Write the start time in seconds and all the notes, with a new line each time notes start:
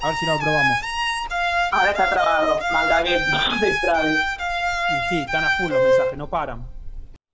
0.00 A#5
0.40 G#5
0.82 A#5
1.30 F5
1.71 G5
1.95 F5
2.17 D#5
2.60 F5
3.05 G5
3.49 G#5
3.94 G5
4.38 F5
5.26 G5
5.70 C5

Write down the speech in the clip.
A ver si lo probamos. Ahora está trabado. Manca que se trabe. Y sí, están a full los mensajes, no paran.